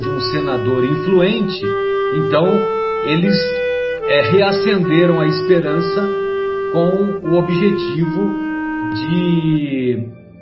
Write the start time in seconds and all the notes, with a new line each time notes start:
0.00 F#4
1.59 G4
2.40 A4
3.22 B4
4.00 A4
4.42 G4
4.80 F#4
5.62 G4
7.21 F4
7.98 D#4